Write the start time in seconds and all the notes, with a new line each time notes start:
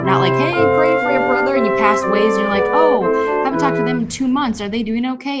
0.00 C3 E4 G4 C5
0.52 A3 C4 C5 F5
1.00 B3 D4 G4
1.53 C4 E5
2.01 F#3 A4 D5
2.49 G#3 B4
2.56 B3
3.00 A3 C4 E4 C5
3.25 D4 F#4
3.49 E3 E4 G#4 B4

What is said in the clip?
Not like, hey, mm-hmm. praying for your brother and you pass ways and you're like, oh, haven't talked to them in two months. Are they doing okay?